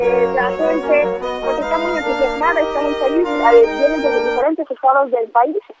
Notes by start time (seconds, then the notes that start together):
0.00 F#2 A#3 F#4 C#5
0.39 F#3
0.58 G#3 B3
0.80 A#3 C#4
0.99 F#3 A#3
1.19 B3 D#5
1.42 A#3 D#4
1.59 G#3 B4 F5
2.00 A#3 D4 A#4
2.41 D#3 G4 D#5
3.22 D4 F4 F5
3.61 D#4 G5
4.01 A#3 D4